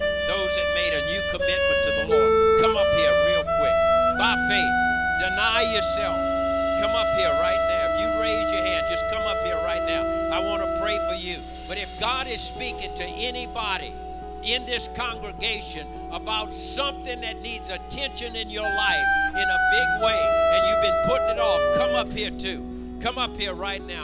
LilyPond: \new Staff \with { instrumentName = "clarinet" } { \time 4/4 \tempo 4 = 87 d''2 cis''4 a'4 | d''4 e''4 fis''2 | e''1~ | e''1~ |
e''16 fis''2.~ fis''8.~ | fis''1~ | fis''2. g''4 | fis''4 e''2 d''4 | }